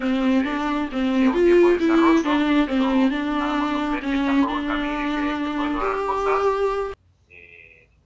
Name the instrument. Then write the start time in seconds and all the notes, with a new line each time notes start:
viola
0.00 C4
0.44 D4
0.92 C4
1.33 F4
1.79 E4
2.23 D4
2.67 C4
3.10 D4
4.02 C#4
4.47 D4
5.80 G4